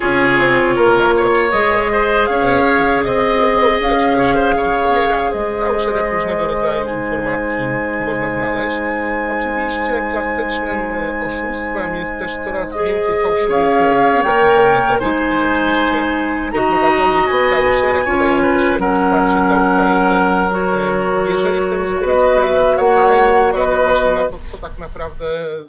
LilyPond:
<<
  \new Staff \with { instrumentName = "flute" } { \time 4/4 \tempo 4 = 79 cis''2 dis''4 f''4 | dis''4 f''2 dis''4~ | dis''4 gis''2.~ | gis''1~ |
gis''8. dis''4 f''4 g''4 gis''16~ | gis''4.~ gis''16 ais''4 gis''4~ gis''16~ | gis''8. fis''2~ fis''16 cis''4~ | cis''4 dis''8 e''8 fis''4 dis''4 | }
  \new Staff \with { instrumentName = "oboe" } { \time 4/4 gis'4 ais'8 cis''4 c''8 cis''4 | dis''4. cis''16 c''16 cis''4 c''4~ | c''1~ | c''1~ |
c''4.~ c''16 cis''2 c''16~ | c''4.~ c''16 dis''2 cis''16~ | cis''16 b'8 ais'2.~ ais'16~ | ais'4 b'4 cis''4 b'4 | }
  \new Staff \with { instrumentName = "clarinet" } { \time 4/4 f'2 gis'2~ | gis'1~ | gis'4 dis'2.~ | dis'1~ |
dis'8. gis'2 ais'4 dis'16~ | dis'4.~ dis'16 fis'2 f'16~ | f'8. cis'2~ cis'16 fis'4~ | fis'1 | }
  \new Staff \with { instrumentName = "bassoon" } { \time 4/4 cis'8 c'8 ais4 gis4 cis'4 | c'4 cis'4 cis4 gis4~ | gis1~ | gis1~ |
gis4.~ gis16 cis'4 ais4 gis16~ | gis4.~ gis16 dis'4 b4 cis'16~ | cis'8. fis2.~ fis16~ | fis4 b4 ais4 b4 | }
>>